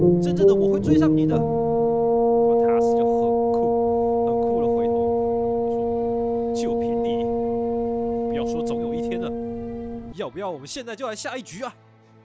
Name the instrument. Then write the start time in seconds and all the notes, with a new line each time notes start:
tuba
0.00 F3
0.38 G3
0.86 D#3
1.31 A#3